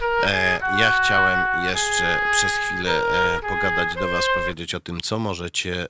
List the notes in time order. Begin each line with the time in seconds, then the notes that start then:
0.00 A#4
0.31 G#4
0.60 F#4
1.73 G#4
2.85 A#4
3.42 G#4
3.95 C5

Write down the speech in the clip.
E, ja chciałem jeszcze przez chwilę e, pogadać do Was, powiedzieć o tym, co możecie